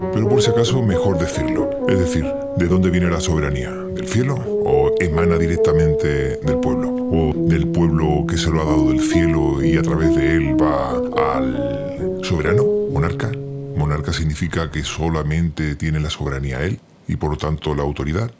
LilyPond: \new Staff \with { instrumentName = "tuba" } { \time 4/4 \tempo 4 = 135 fis8 gis8 ais8 fis8 b8 cis'8 dis'8 cis'8 | b4 cis'4 fis2~ | fis2 gis8 a4 gis8~ | gis8 a2 b4.~ |
b8 e2. dis'8~ | dis'8 e'4 e4 e'4 dis'8 | cis'8 b8 ais8 c'8 cis'4 fis4 | gis4 cis2. | }